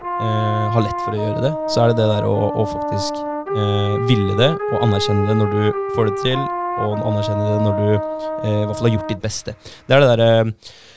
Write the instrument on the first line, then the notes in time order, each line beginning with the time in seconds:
trombone
0.00 F4
1.15 D#4
2.30 D4
3.46 G4
4.58 G#4
5.72 G4
6.32 F4
6.89 D#4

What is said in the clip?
eh, har lett for å gjøre det, så er det det der å, å faktisk eh, ville det, og anerkjenne det når du får det til, og anerkjenne det når du eh, i hvert fall har gjort ditt beste. Det er det derre